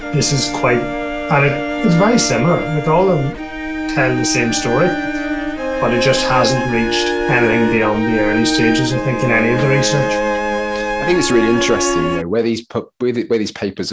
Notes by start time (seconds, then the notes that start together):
0.00 A#3 D4 A#4 F5
3.34 D#4 G5
4.45 D4
5.56 C4 C5 G#5
6.67 D4 F4 A#4
7.79 D#4 G5
8.89 G#3 C5 G#5
11.10 C#4 F4 C#5